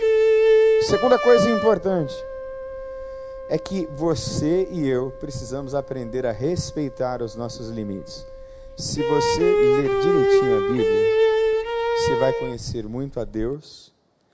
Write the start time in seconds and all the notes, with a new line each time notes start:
0.00 A4
0.89 D5
1.77 C5
8.97 A#4
9.40 G#4
9.86 G4
10.76 A4
11.63 A#4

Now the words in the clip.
Segunda coisa importante é que você e eu precisamos aprender a respeitar os nossos limites. Se você ler direitinho a Bíblia, você vai conhecer muito a Deus,